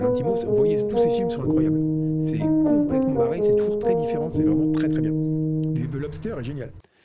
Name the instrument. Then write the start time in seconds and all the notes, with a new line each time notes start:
tuba
0.00 B3
0.23 A#3
0.46 G#3
0.93 A#3
1.44 D#3
2.40 D#4
2.64 D4
2.90 C4
3.15 A#3
3.37 G#3
3.82 A#3
4.34 D#3